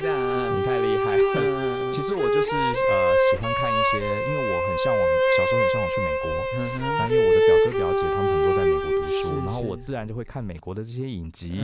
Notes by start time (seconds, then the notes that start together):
0.00 G4
2.17 G#4
2.47 A#4
2.74 C5
3.42 C#5
4.01 C5
6.79 A#4
7.09 A4
7.72 G4